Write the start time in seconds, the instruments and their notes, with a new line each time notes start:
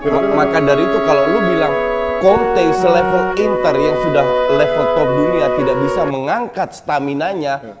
0.00 bassoon C#4, clarinet G#4, oboe C#5, flute E5
1.65 bassoon B3
2.22 clarinet F#4, flute F#5
2.28 bassoon A#3
2.76 bassoon F#3, oboe A#4
3.36 bassoon B3, oboe B4, flute D#5
4.45 clarinet G#4, flute E5
5.02 clarinet F#4, flute D#5
5.58 oboe A#4, flute C#5